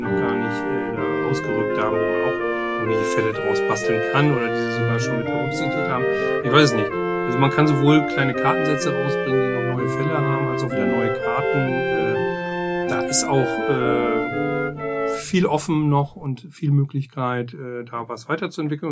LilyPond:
<<
  \new Staff \with { instrumentName = "trumpet" } { \time 4/4 \tempo 4 = 126 g'2 c''2 | dis''4 d''4 c''4 dis''4~ | dis''4 d''2 f''4~ | f''8 dis''4 d''4 c''4.~ |
c''8 f''4 dis''4 d''4.~ | d''8 c''2 e''4 f''8~ | f''8 g''4 a''4. g''8 f''8 | g''4 f''2 e''4 | }
  \new Staff \with { instrumentName = "clarinet" } { \time 4/4 d'2 g'4 dis'8 f'8~ | f'2. ais'4 | c''4 ais'2. | a'8 g'4 f'8 g'8 a'4.~ |
a'4 b'8 c''2 b'8~ | b'8 g'2 c''4.~ | c''1 | ais'8 a'4. gis'4 a'4 | }
  \new Staff \with { instrumentName = "horn" } { \time 4/4 ais2. c'4~ | c'4 ais4 c'4 g'4 | f'2~ f'8 dis'8 d'8 c'8~ | c'8 ais8 c'8 d'8 dis'8 f'4.~ |
f'4. g'4 gis'4 g'8 | f'8 e'2 g'4 a'8~ | a'8 g'4. f'4. e'8~ | e'4 a4 b4 cis'4 | }
  \new Staff \with { instrumentName = "tuba" } { \time 4/4 g2 dis4 gis4 | a4 ais4 a4 g4 | a4 ais4 ais,8 c8 d8 dis8 | f8 g8 a8 ais4 f4 f'8 |
dis'8 d'4 c'4 f4 g8~ | g8 c2 c'8 b8 a8 | g8 f8 e8 f4. c'4 | cis'4 d'4 d4 a4 | }
>>